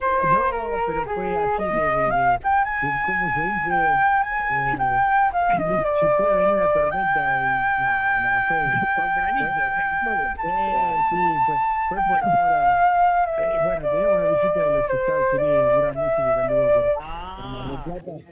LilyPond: \new Staff \with { instrumentName = "flute" } { \time 4/4 \tempo 4 = 113 c''4 ais'4 gis'4 dis''4 | f''8 g''8 gis''2 g''4 | gis''4 g''4 f''8 dis''8 d''4~ | d''4 g''2.~ |
g''2.~ g''8 a''8~ | a''2~ a''8 g''8 f''4~ | f''4 e''4 d''2 | c''4 d''4 e''4 d''4 | }